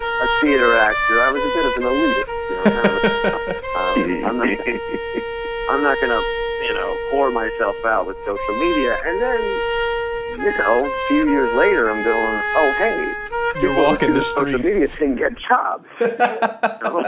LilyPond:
\new Staff \with { instrumentName = "oboe" } { \time 4/4 \tempo 4 = 133 ais'4 c''4 d''4 b'4 | c''4 ais'2. | c''4 ais'2.~ | ais'1~ |
ais'2~ ais'8 c''4. | ais'2. gis'4 | c''4 ais'4~ ais'16 gis'4.~ gis'16~ | gis'4. ais'8 c''4 ais'4 | }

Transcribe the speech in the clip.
a theater actor. I was a bit of an elitist, you know. Kind of a, um, I'm not. I'm not to, you know, whore myself out with social media. And then, you know, a few years later, I'm going, oh, hey, you're walking the streets. Social media thing get jobs.